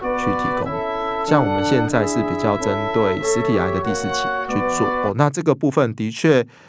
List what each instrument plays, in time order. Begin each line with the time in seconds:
0.00 tuba B3, trombone F#4, saxophone B4, oboe D5
0.64 tuba C#4, trombone E4, saxophone A4, oboe E5
1.27 tuba D4, trombone D4, oboe F#5
1.91 trombone E4, saxophone G#4, oboe E5
2.56 tuba C#4, saxophone A4
3.19 tuba A3, trombone A4, saxophone C#5
3.52 trombone G4
3.84 tuba A#3, trombone F#4, oboe F#5
4.47 tuba B3, saxophone B4, oboe D5